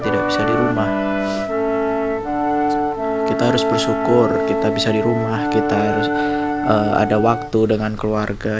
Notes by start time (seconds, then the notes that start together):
0.00 B3 D4 F#4 D5
0.37 A3
0.73 G3 B4 E5
1.46 A3 C#4 A4
2.20 D3 D4 F#5
2.95 A3 C#4 E5
5.32 D3 D4 F#5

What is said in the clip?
tidak bisa di rumah. Kita harus bersyukur kita bisa di rumah kita harus uh, ada waktu dengan keluarga